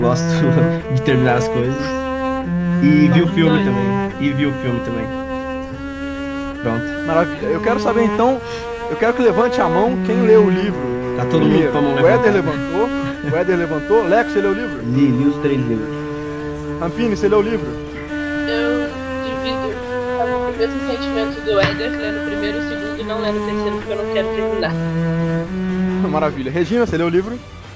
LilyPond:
\new Staff \with { instrumentName = "cello" } { \time 4/4 \tempo 4 = 73 e4 a4 c'4 f4 | g4 c'2 cis'4 | d'4 gis4 ais4 b4 | fis4 b,4 b4 cis'4 |
d'2 d2~ | d2 d'4 c'4 | b4 cis'4 d'2 | gis4 a4 e4 fis4 | }